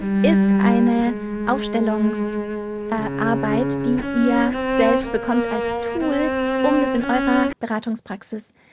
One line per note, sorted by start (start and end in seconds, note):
0.00 1.00 G3
1.03 2.98 G#3
2.98 3.98 C#3
4.02 4.52 C#4
4.52 5.02 C4
5.02 6.00 A#3
6.00 7.00 C4
7.01 7.51 C#4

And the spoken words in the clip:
ist eine Aufstellungs- äh, Arbeit, die ihr selbst bekommt als Tool, um das in eurer Beratungspraxis